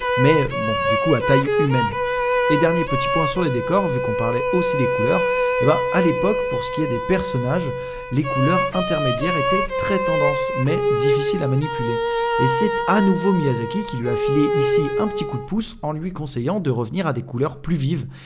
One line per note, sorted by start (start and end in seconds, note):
0.00 0.47 B4
0.50 1.20 C#5
1.20 1.44 B4
1.45 1.69 G#4
1.69 1.91 A#4
1.91 2.87 B4
2.87 3.35 C#5
3.35 8.19 B4
8.23 8.71 C#5
8.73 9.20 D#5
9.20 9.68 C#5
9.68 10.65 C5
10.66 11.60 G#4
11.60 14.02 A#4
14.02 15.47 G#4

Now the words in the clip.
mais bon, du coup à taille humaine. Et dernier petit point sur les décors, vu qu'on parlait aussi des couleurs, et eh ben, à l'époque, pour ce qui est des personnages, les couleurs intermédiaires étaient très tendance, mais difficiles à manipuler. Et c'est à nouveau Miyazaki qui lui a filé ici un petit coup de pouce en lui conseillant de revenir à des couleurs plus vives